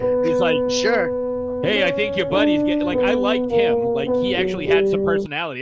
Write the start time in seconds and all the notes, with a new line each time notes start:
0.00 B3
1.73 C#4
2.33 D4
2.92 B3
3.50 A#3
4.06 B3
4.36 F#3
4.66 G3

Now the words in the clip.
He's like, sure. hey, I think your buddy's get like. I liked him. Like, he actually had some personality.